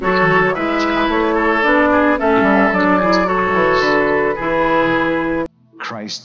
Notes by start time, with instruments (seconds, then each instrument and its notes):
0.00 bassoon F#3, clarinet F#4, oboe A4, flute C#5
0.54 bassoon G#3, clarinet E4, oboe B4, flute E5
1.08 bassoon A3, flute C#5
1.34 oboe A4
1.62 bassoon B3, clarinet D4, flute D5
1.91 oboe G#4
2.17 bassoon A3, clarinet C#4, oboe A4, flute E5
2.42 bassoon G3
2.71 bassoon F#3, clarinet D4, flute D5
3.00 clarinet E4, oboe G#4
3.24 clarinet F#4, oboe A4, flute C#5
3.53 bassoon E3
3.80 bassoon D3, flute B4
4.35 bassoon E3, clarinet E4, oboe G#4